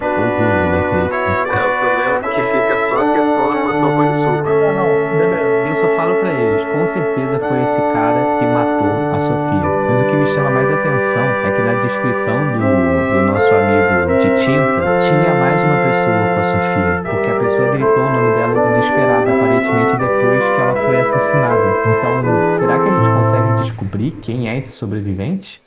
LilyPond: <<
  \new Staff \with { instrumentName = "trumpet" } { \time 4/4 \tempo 4 = 81 b'4. cis''8 d''4 e''4 | fis''2 e''2~ | e''2 fis''2~ | fis''4 d''2.~ |
d''4 e''4 f''4 e''4 | f''2. e''8 d''8 | c''4 d''4 e''4 d''4 | e''8 d''8 c''4 b'8 a'4. | }
  \new Staff \with { instrumentName = "horn" } { \time 4/4 fis'2 b'4 a'4~ | a'1~ | a'1~ | a'4 b'2.~ |
b'4 c''2.~ | c''2. ais'4 | a'4. g'4 a'8 b'4~ | b'4. a'8 gis'4 e'4 | }
  \new Staff \with { instrumentName = "trombone" } { \time 4/4 d'4. e'8 fis'4 e'4 | d'8. cis'16 d'4 cis'2~ | cis'2 d'2~ | d'2 g'2~ |
g'2 a'4 ais'8 g'8 | a'2. g'4 | e'4 d'4 e'8 fis'8 g'8 f'8 | e'2 d'8 c'4. | }
  \new Staff \with { instrumentName = "tuba" } { \time 4/4 b2. cis'4 | d'4 d4 a2~ | a2 d'2 | d4 g2.~ |
g4 c'4 a4 c'4 | f2. g4 | a4 b4 c'4 g4 | gis4 a4 e4 a,4 | }
>>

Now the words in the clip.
Ou ruivo, né? Que a gente... É, o problema é que fica só a questão da posição palisuco. Ah, não, beleza. Eu só falo pra eles, com certeza foi esse cara que matou a Sofia. Mas o que me chama mais atenção é que na descrição do, do nosso amigo de tinta, tinha mais uma pessoa com a Sofia. Porque a pessoa gritou o nome dela desesperada, aparentemente depois que ela foi assassinada. Então, será que a gente consegue descobrir quem é esse sobrevivente?